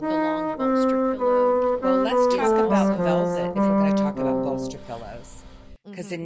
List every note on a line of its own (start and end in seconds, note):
0.00 0.57 D#4
0.57 1.17 C4
1.17 1.77 B3
1.81 2.08 C4
2.08 2.37 B3
2.39 2.67 A3
2.67 2.96 G3
2.96 3.54 F3
3.54 4.13 G3
4.13 4.72 C3